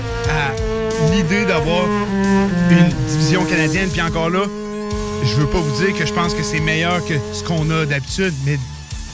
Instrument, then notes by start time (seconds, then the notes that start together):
cello
0.00 A#3
0.42 A3
1.25 A#3
1.66 G#3
2.07 G3
2.50 F3
2.92 D#3
3.76 G#3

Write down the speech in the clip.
à l'idée d'avoir une division canadienne. Puis encore là, je veux pas vous dire que je pense que c'est meilleur que ce qu'on a d'habitude, mais